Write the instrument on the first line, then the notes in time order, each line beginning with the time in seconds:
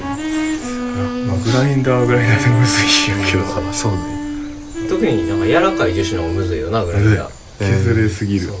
viola
0.00 C#4
0.17 D#4
0.62 B3
1.45 C#4
1.84 D4
4.73 E4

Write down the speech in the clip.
になまあグラインダーはグラインダーでむずいんやけど。あそうね。ん、特になんか柔らかい樹脂の方がむずいよなぐらいが削れすぎる。